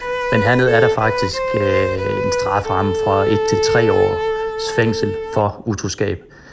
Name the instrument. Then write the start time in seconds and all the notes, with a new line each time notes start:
violin
0.00 B4
0.65 A4
0.98 B4
1.32 C5
1.97 B4
2.63 A4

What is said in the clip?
Men hernede er der faktisk øh, en strafferamme fra 1 til 3 års fængsel for utroskab.